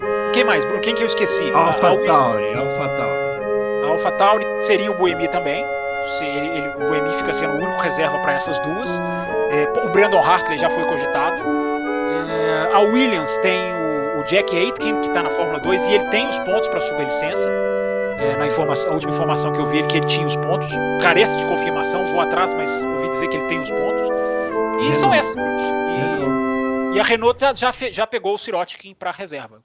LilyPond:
<<
  \new Staff \with { instrumentName = "trumpet" } { \time 4/4 \tempo 4 = 71 dis''2. f''4 | dis''2 f''2 | fis''4 a''4 gis''4. fis''16 a''16~ | a''8 gis''4 fis''4 e''4.~ |
e''4. fis''4 g''4 fis''8~ | fis''8 e''2 d''4.~ | d''8 g''2 f''8 e''4~ | e''8 d''8 c''4 g''4 e''4 | }
  \new Staff \with { instrumentName = "horn" } { \time 4/4 c''4 cis''4 c''4 cis''4 | c''2 cis''2~ | cis''1~ | cis''8 b'4 a'8 b'8 cis''4.~ |
cis''4 b'8 a'4 b'8 cis''8 d''8~ | d''4. cis''4 a'4.~ | a'8 g'2.~ g'8 | e'2 g'2 | }
  \new Staff \with { instrumentName = "trombone" } { \time 4/4 gis'4 ais'4 gis'2~ | gis'1 | cis'4 fis'4. e'8 dis'16 fis'8. | e'8 d'8 e'8 fis'8 gis'8 a'4.~ |
a'4 g'8 fis'8 e'8 d'8 e'8 fis'8 | d'8 b'4 a'8 g'8 fis'4.~ | fis'8 d'2~ d'8 c'4 | b4 a4 d'4 c'4 | }
  \new Staff \with { instrumentName = "tuba" } { \time 4/4 gis4. g8 gis4 cis4 | gis2 cis'2 | a8 gis8 fis4 cis'8 f8 a4~ | a8 b8 cis'8 d'4 a4.~ |
a4. d'8 cis'8 b4 a8~ | a8 g4 a4 d4.~ | d8 b2~ b8 c'4 | gis4 a4 b4 c'4 | }
>>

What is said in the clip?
Quem mais, Bruno? Quem que eu esqueci? Alpha Tauri, Alpha Tauri. A Alpha Tauri seria o Buemi também. Se ele, ele, o Buemi fica sendo o único reserva para essas duas. É, o Brandon Hartley já foi cogitado. É, a Williams tem o, o Jack Aitken, que está na Fórmula 2, e ele tem os pontos para superlicença. É, uhum. Na informação, a última informação que eu vi, ele que ele tinha os pontos. Carece de confirmação, vou atrás, mas ouvi dizer que ele tem os pontos. E Renault. são essas, Bruno. E, e, a Renault já, já pegou o Sirotkin para reserva.